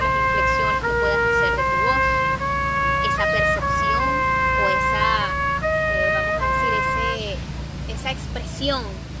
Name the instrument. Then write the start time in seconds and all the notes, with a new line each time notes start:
trumpet
0.00 C5
0.82 A#4
1.57 C5
2.39 C#5
3.17 D#5
3.60 C#5
3.99 C5
5.19 C#5
5.61 D#5
6.40 C5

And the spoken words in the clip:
las inflexiones que puedas hacer de tu voz, esa percepción o esa, eh, vamos a decir, ese, esa expresión